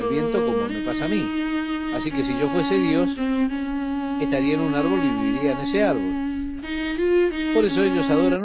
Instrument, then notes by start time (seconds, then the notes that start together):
viola
0.00 A#3
0.69 D#4
2.10 C#4
3.16 C4
3.49 C#4
6.63 D#4
6.97 F4
7.31 D#4
7.68 C#4